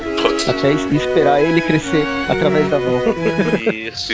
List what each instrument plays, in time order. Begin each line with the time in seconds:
0.00 cello C#4, viola E4, violin G#4 E5
0.45 cello A#3, violin F#4
0.51 viola C#4
0.92 cello B3, viola F#4, violin B4 D#5
1.35 cello E4, viola E4, violin G#5
1.59 viola D#4
1.79 cello A#3, viola C#4, violin F#5
1.85 violin C#5
2.26 cello F#3, viola F#4, violin A#4
2.49 violin E5
2.67 cello B3, violin B4 D#5
3.15 cello E3, viola E4, violin G#5
3.36 viola D#4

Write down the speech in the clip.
Pode até esperar ele crescer através da mão. Isso.